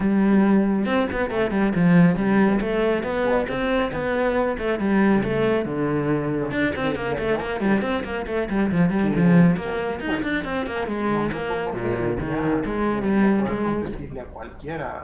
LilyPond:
\new Staff \with { instrumentName = "cello" } { \time 4/4 \tempo 4 = 138 g2 c'8 b8 a8 g8 | f4 g4 a4 b4 | c'4 b4. a8 g4 | a4 d2 d'8 c'8 |
ais8 a8 ais8 g8 c'8 ais8 a8 g8 | f8 g8 f4 ais4 dis'8 d'8 | c'8 ais8 gis4 ais4 ais,4 | dis4 gis4 g4 gis4 | }